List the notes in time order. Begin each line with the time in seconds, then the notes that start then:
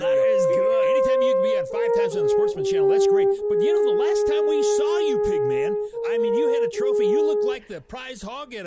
0.00 C5
1.70 A#4
2.10 G#4
2.55 G4
3.38 G#4
5.93 A#4
6.73 G#4